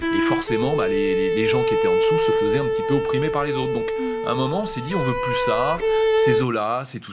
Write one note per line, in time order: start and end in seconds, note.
0.01 0.45 E4
0.45 4.89 A4
4.89 5.78 B4
5.80 6.44 A4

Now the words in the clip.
et forcément, bah, les, les- les gens qui étaient en dessous se faisaient un petit peu opprimer par les autres. Donc, à un moment, on s'est dit, on veut plus ça, c'est Zola, c'est tout